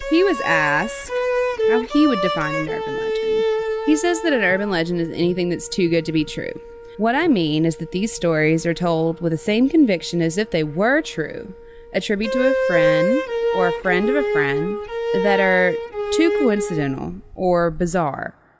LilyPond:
\new Staff \with { instrumentName = "violin" } { \time 4/4 \tempo 4 = 113 cis''2 b'4 a'8 d''8~ | d''8 cis''8 a'2.~ | a'4 ais'2.~ | ais'1~ |
ais'1~ | ais'2. c''4~ | c''4 ais'4 gis'2 | ais'2 gis'2 | }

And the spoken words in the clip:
He was asked how he would define an urban legend. He says that an urban legend is anything that's too good to be true. What I mean is that these stories are told with the same conviction as if they were true, a tribute to a friend or a friend of a friend that are too coincidental or bizarre